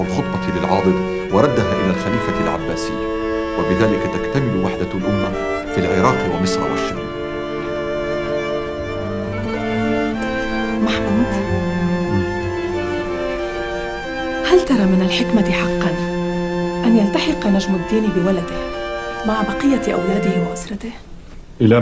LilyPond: <<
  \new Staff \with { instrumentName = "violin" } { \time 4/4 \tempo 4 = 93 cis''2 d''4 e''4 | cis''2.~ cis''8. d''16~ | d''16 e''8 f''4 e''4 d''4~ d''16~ | d''2~ d''8. f''4 g''16~ |
g''8. a''2.~ a''16~ | a''8. g''2 a''4~ a''16~ | a''1~ | a''4 g''4. f''4. | }
  \new Staff \with { instrumentName = "violin" } { \time 4/4 ais'2 b'2 | a'2.~ a'8. f'16~ | f'16 g'8 a'4. g'8 f'4~ f'16~ | f'2~ f'8. a'4 c''16~ |
c''2.~ c''8. d''16~ | d''4.~ d''16 c''2~ c''16~ | c''1 | d''2 c''2 | }
  \new Staff \with { instrumentName = "viola" } { \time 4/4 fis'2. e'4~ | e'2.~ e'8. d'16~ | d'4.~ d'16 cis'4 a4~ a16~ | a2~ a8. d'4 e'16~ |
e'4.~ e'16 f'2~ f'16~ | f'4.~ f'16 e'4 f'4~ f'16~ | f'1~ | f'2 e'4 a'4 | }
  \new Staff \with { instrumentName = "cello" } { \time 4/4 fis2 b8 a8 gis4 | a2.~ a8. ais16~ | ais8. a8 g8 a4 d4~ d16~ | d2~ d8. d'4 c'16~ |
c'16 ais8 a8 g8 f4 f'8 e'8 d'16~ | d'16 c'8 ais4 c'4 f4~ f16~ | f2. f'8 e'8 | d'8 c'8 ais4 c'4 f4 | }
>>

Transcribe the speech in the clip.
الخطبة للعاضد وردها إلى الخليفة العباسي. وبذلك تكتمل وحدة الأمة في العراق ومصر والشام. محمود هل ترى من الحكمة حقا أن يلتحق نجم الدين بولده مع بقية أولاده وأسرته؟ إلى